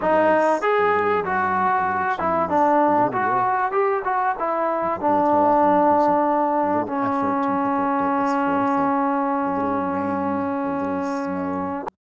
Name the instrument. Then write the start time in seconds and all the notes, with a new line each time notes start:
trombone
0.01 D#4
0.61 G#4
1.24 F#4
2.18 E4
2.49 D4
3.12 F#4
3.71 G4
4.04 F#4
4.38 E4
5.00 D4
6.86 C#4